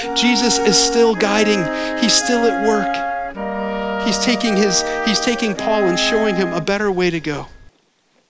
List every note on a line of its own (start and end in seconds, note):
0.00 1.11 A#3
0.00 1.12 C#4
0.00 1.12 A#4
0.00 1.12 F#5
1.12 2.22 C4
1.12 2.21 D#4
1.12 3.34 G#4
1.12 2.20 D#5
2.20 3.32 C#4
2.20 3.33 C#4
2.20 3.31 F5
3.33 4.44 G3
3.33 5.54 A#3
3.33 4.44 A#4
3.33 5.29 D#5
4.44 5.58 D#3
4.44 5.55 G4
5.32 5.54 C#5
5.54 6.69 G#3
5.54 6.66 C4
5.54 6.67 G#4
5.54 6.66 D#5